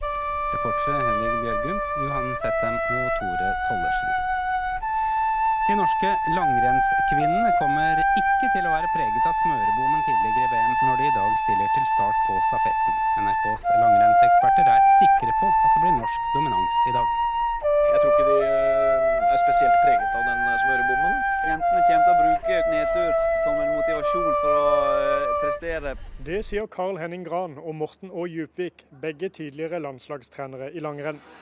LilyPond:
\new Staff \with { instrumentName = "flute" } { \time 4/4 \tempo 4 = 75 d''2. e''4 | fis''2 a''2 | g''4 f''8 g''4. a''4~ | a''1~ |
a''4 f''4 g''4 a''4 | ais''2 d''4 e''4 | f''4 g''2 f''4 | e''2 d''2 | }